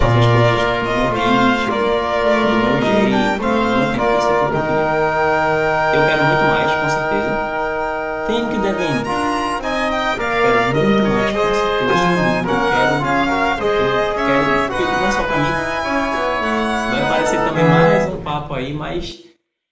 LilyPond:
<<
  \new Staff \with { instrumentName = "violin" } { \time 4/4 \tempo 4 = 106 d''4. dis''8 f''4 d''4~ | d''4 dis''8 g''8 f''4 d''4 | g''1~ | g''2.~ g''8 gis''8 |
ais''4 gis''8 g''8 f''4 dis''4~ | dis''4 gis''4 fis''4 f''4 | dis''4 e''4 fis''4 gis''4~ | gis''4 fis''2 e''4 | }
  \new Staff \with { instrumentName = "oboe" } { \time 4/4 ais'2 c''4 ais'4~ | ais'2 c''4 ais'4~ | ais'1~ | ais'1~ |
ais'4 dis''4 d''4 dis''8 cis''8 | c''2 ais'4 gis'8 ais'8 | c''4 cis''4 b'2 | cis''2 b'8 a'8 gis'4 | }
  \new Staff \with { instrumentName = "trombone" } { \time 4/4 f'1~ | f'4 dis'8 d'8 c'4 f'4 | dis'1~ | dis'1 |
f'4 dis'4 ais'2 | gis'4 f'8 dis'8 cis'8 dis'8 f'8 fis'8 | gis'2 fis'4 e'4~ | e'2 dis'4 b4 | }
  \new Staff \with { instrumentName = "double bass" } { \time 4/4 ais,4 ais4 a4 ais4 | a4 g4 a4 ais4 | dis1~ | dis2. dis'4 |
d'4 c'4 ais4 g4 | gis4 f4 ais8 c'8 cis'4 | gis4 cis'4 dis'4 e'8 dis'8 | cis'8 b8 a4 b4 e4 | }
>>